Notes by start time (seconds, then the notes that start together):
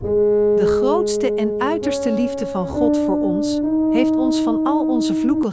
0.02 G#3
1.81 C#4
2.73 D4
3.63 D#4